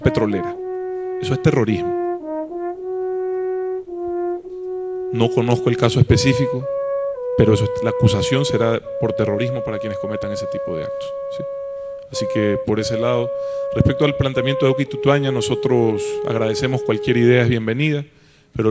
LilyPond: \new Staff \with { instrumentName = "horn" } { \time 4/4 \tempo 4 = 109 dis'8 f'8 fis'2 f'4 | dis'8 f'8 fis'2 f'4 | fis'2. b'4 | cis''4 b'2. |
cis''1~ | cis''2 c''4 cis''4~ | cis''2 c''4 gis'4~ | gis'1 | }